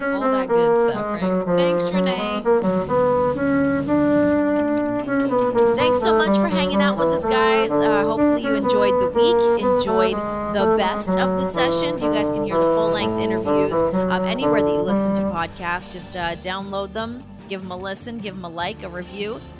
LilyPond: \new Staff \with { instrumentName = "bassoon" } { \time 4/4 \tempo 4 = 125 cis'8 c'8 ais4 gis8 fis8 f4 | fis8 gis8 ais8 fis8 b4 cis'4 | d'2~ d'8 cis'8 b8 ais8 | b8 a8 g8 fis8 g8 e8 a4 |
d4 d'8 cis'8 b4 ais4 | b8 a8 gis4 a8 gis8 fis4 | e4 d4 e4 a,4 | d8 e8 fis4 d4 g4 | }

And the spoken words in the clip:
All that good stuff, right? Thanks, Renee. Thanks so much for hanging out with us, guys. Uh, hopefully, you enjoyed the week, enjoyed the best of the sessions. You guys can hear the full length interviews um, anywhere that you listen to podcasts. Just uh, download them, give them a listen, give them a like, a review.